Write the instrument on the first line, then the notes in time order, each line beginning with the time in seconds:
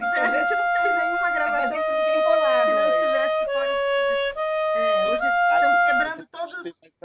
clarinet
0.00 F5
1.73 D#5
3.46 C#5
4.34 D#5
5.19 F5